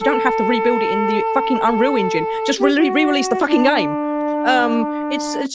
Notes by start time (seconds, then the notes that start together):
0.00 A4
2.55 G4
2.74 F#4
3.44 D4